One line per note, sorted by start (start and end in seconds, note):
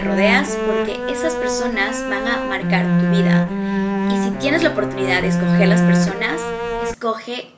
0.00 0.43 G3
0.45 0.87 A3
0.87 1.72 B3
1.72 2.59 C4
2.61 3.47 F3
3.47 4.32 G3
4.32 5.19 C3
5.20 6.07 F3
6.09 6.94 A#3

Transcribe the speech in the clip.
rodeas porque esas personas van a marcar tu vida. Y si tienes la oportunidad de escoger las personas, escoge